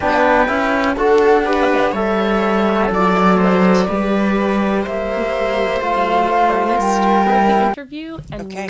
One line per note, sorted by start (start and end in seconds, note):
0.00 0.48 B3
0.00 0.47 D4
0.00 0.96 B4
0.00 0.96 G5
0.47 0.97 C#4
0.47 0.96 E4
0.96 1.92 D4
0.96 1.45 F#4
0.96 1.45 A4
0.96 1.94 F#5
1.45 1.93 G4
1.45 1.92 B4
1.92 2.89 G3
1.92 3.87 A4
1.92 2.89 C#5
1.92 2.91 E5
2.90 3.86 F#3
2.90 4.85 D5
2.90 3.37 D5
3.37 3.86 C5
3.87 4.86 G3
3.87 5.80 G4
3.87 4.82 B4
4.82 5.80 A#3
4.82 6.76 C5
4.82 5.81 E5
5.80 6.77 A3
5.80 7.26 F4
5.80 6.80 F5
6.76 7.74 G3
6.76 7.72 A#4
6.76 7.74 G5
7.27 7.74 E4